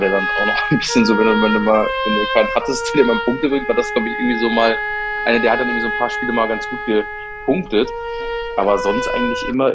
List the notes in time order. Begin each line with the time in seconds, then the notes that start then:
0.00 G#4
0.88 A#4
1.72 C5
2.60 A#4
3.49 G#4
7.83 A#4
8.66 B4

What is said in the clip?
der dann auch noch ein bisschen so, wenn du, wenn du mal, wenn du keinen hattest, der mal Punkte bringt, war das, glaube ich, irgendwie so mal einer, der hat dann irgendwie so ein paar Spiele mal ganz gut gepunktet. Aber sonst eigentlich immer